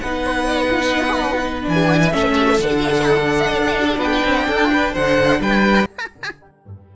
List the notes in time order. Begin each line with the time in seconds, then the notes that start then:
0.00 B3 D#4 B4 F#5
1.62 E3 D4
1.68 G#5
2.11 A3 C#4 A4 E5
2.59 D3 D4 F#5
3.52 D4
3.97 B3 B4 G5
4.24 C4
4.47 D4 A4
4.73 B4
4.92 D3 C5 F#5
5.39 G3 B4 G5